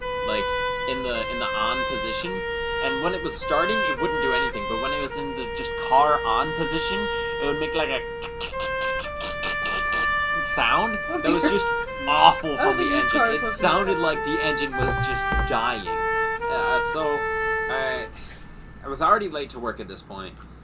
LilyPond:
\new Staff \with { instrumentName = "oboe" } { \time 4/4 \tempo 4 = 106 b'2 c''2 | ais'2 c''4 ais'4 | c''4 ais'2.~ | ais'2. c''4 |
d''1 | ais'4 c''4 d''2 | c''8 ais'8 a'4 g'2 | a'4 ais'4 a'2 | }